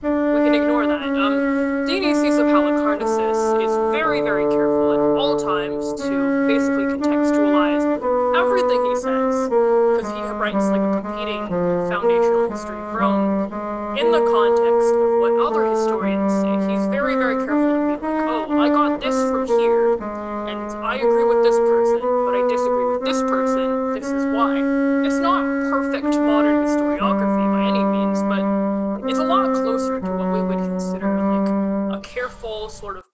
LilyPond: \new Staff \with { instrumentName = "bassoon" } { \time 4/4 \tempo 4 = 60 d'4 cis'4 d'4 a4 | d2 cis'4 d'4 | b4 c'8 ais8 gis8 g8 gis8 f8 | ais8 gis8 g8 gis8 ais4. a8 |
g4 c'8 d'8 dis'8 d'8 c'8 ais8 | gis4 ais4 b4 c'4 | cis'2 d'4 g4~ | g4 c'4 fis4 g4 | }